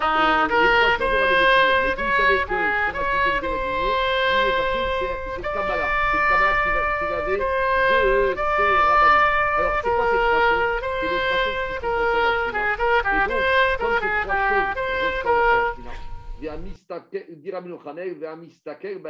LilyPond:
\new Staff \with { instrumentName = "oboe" } { \time 4/4 \tempo 4 = 122 dis'4 ais'4 c''2 | cis''4 gis'4 cis''4 c''4~ | c''2. d''4~ | d''2. c''4~ |
c''4 d''2. | ais'2 c''2 | ais'4. gis'8 ais'8 g'8 c''4 | ais'8 gis'8 g'4 c''4 ais'4 | }